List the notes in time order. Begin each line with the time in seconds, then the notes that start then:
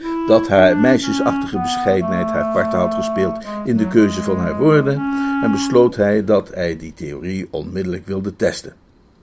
0.00 E4
0.51 D4
0.99 C#4
1.50 B3
1.98 A3
3.42 G#3
3.71 F#3
3.93 G#3
4.92 C#4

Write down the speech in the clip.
Dat haar meisjesachtige bescheidenheid haar part had gespeeld in de keuze van haar woorden, en besloot hij dat hij die theorie onmiddellijk wilde testen.